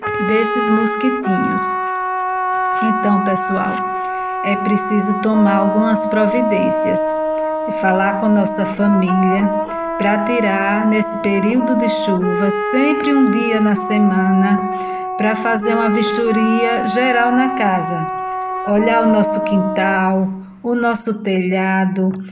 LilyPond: \new Staff \with { instrumentName = "trombone" } { \time 4/4 \tempo 4 = 96 gis'2 fis'2~ | fis'1~ | fis'8 dis'2.~ dis'8~ | dis'2 e'8 fis'8 dis'8 e'8~ |
e'2~ e'8 dis'4 gis'8~ | gis'2 fis'2~ | fis'4 gis'4 fis'2~ | fis'2 dis'2 | }